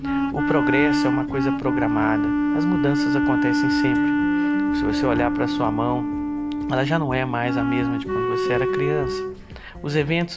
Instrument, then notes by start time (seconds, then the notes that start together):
clarinet
0.00 C#4
0.33 D4
1.28 C#4
1.60 D4
7.41 C#4
8.04 F#4